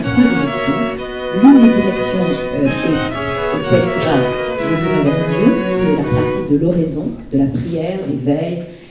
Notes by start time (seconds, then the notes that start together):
0.00 A#3 C#4 C#5 F#5
0.46 F#4 E5
0.97 B3 B4 D#5
2.64 C4 D#4 D#5 G#5
2.92 F#5
3.10 C#4 G#4 C#5 E5
3.36 B3
3.60 A#3 F#4 F#5
3.86 E5
4.07 B3 B4 D#5
4.34 A#3
4.56 G#3 E4 E5
4.80 F#3 F#4 A#4
5.04 E3 G#4 B4 D#5
5.30 C#5
5.52 F#3 F#4
5.78 A#4
5.92 E4
6.00 B2 D#4 F#4 B4